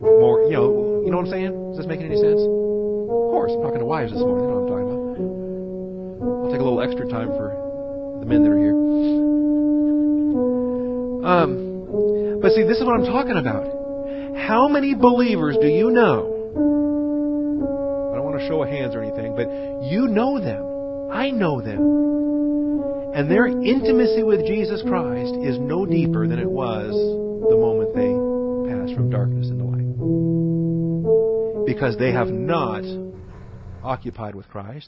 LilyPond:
\new Staff \with { instrumentName = "tuba" } { \time 4/4 \tempo 4 = 58 a8 gis8 fis4 gis4 ais4 | b4 fis4 b4 cis'4 | d'2 b4 fis8 gis8 | a8 b8 cis'4. b8 a4 |
d'4 cis'2.~ | cis'4 d'4 cis'8 b8 a4 | b4 e8 fis8 gis8 a8 b4 | b,4 e4 a8 gis8 fis4 | }